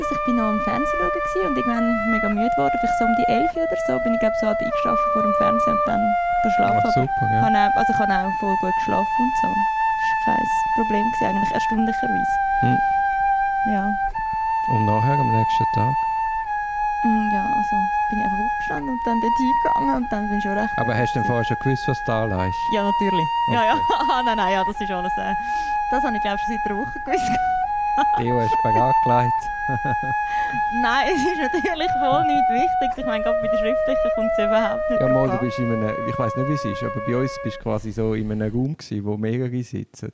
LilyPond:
\new Staff \with { instrumentName = "flute" } { \time 4/4 \tempo 4 = 51 d''4. e''8 f''4 e''4 | d''4 f''4 g''4 a''4~ | a''2 g''2 | a''2 gis''2 |
ais''4 gis''2 ais''4~ | ais''4 gis''2 fis''8 gis''8 | a''4 gis''2 fis''4 | dis''4 e''8 dis''8 cis''2 | }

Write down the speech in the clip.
Also ich bin noch am Fernsehen schauen und irgendwann mega müde geworden. Vielleicht so um die 11 Uhr oder so bin ich glaube so halb eingeschlafen vor dem Fernsehen und dann geschlafen. Ach, super, ja. habe auch, also ich habe auch voll gut geschlafen und so. Das war kein Problem, gewesen, eigentlich erstaunlicherweise. Hm. Ja. Und nachher, am nächsten Tag? Mm, Ja, also bin ich einfach aufgestanden und dann dort hingegangen und dann bin ich schon recht... Aber hast du denn vorher schon gewusst, was du da leist? Ja, natürlich. Ja, ja. Okay. Ah, nein, nein, ja, das ist alles... Äh, das habe ich glaube schon seit einer Woche gewusst. Theo, hast du bereit gelegt? Nein, es ist natürlich voll nicht wichtig. Ich meine, gerade bei den Schriftlichen kommt es überhaupt nicht Ja, mal, du bist in einem, ich weiß nicht, wie es ist, aber bei uns bist du quasi so in einem Raum gewesen, wo mehrere sitzen.